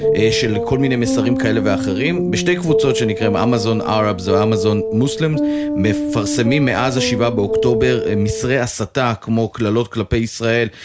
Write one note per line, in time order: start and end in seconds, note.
0.00 0.52 A3
0.52 1.03 A#3
1.03 2.10 C4
2.11 2.64 F3
2.66 3.19 A3
3.19 4.25 A#3
4.25 5.32 A3
5.32 6.39 D4
6.42 6.94 C#4
6.94 7.47 B3
7.47 8.54 A3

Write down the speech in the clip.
אה, של כל מיני מסרים כאלה ואחרים, בשתי קבוצות שנקראים אמזון ערבס ואמזון מוסלם, מפרסמים מאז השבעה באוקטובר אה, מסרי הסתה כמו קללות כלפי ישראל,